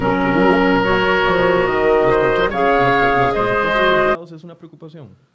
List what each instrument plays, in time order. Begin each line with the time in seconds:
0.00 bassoon F#3, clarinet C#4, oboe A#4, flute A#4
0.83 clarinet F#4, flute C#5
1.28 bassoon F3
1.66 bassoon D#3, flute D#5
2.10 oboe C5
2.49 bassoon C#3, clarinet G#4, oboe C#5, flute F5
3.32 bassoon G#3, oboe C5, flute D#5
3.74 clarinet F#4